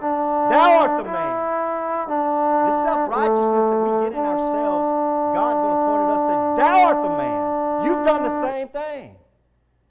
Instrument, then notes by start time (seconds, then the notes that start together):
trombone
0.00 D4
1.04 E4
2.07 D4
3.12 A3
4.12 D4